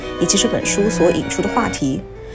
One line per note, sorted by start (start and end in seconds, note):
0.00 0.59 B3
0.00 1.19 D#4
0.00 0.60 F#4
0.00 0.60 D#5
0.60 1.18 F3
0.60 1.19 B4
0.60 1.20 G#5
1.18 1.77 A#3
1.18 1.78 C#4
1.18 1.78 A#4
1.18 1.78 F#5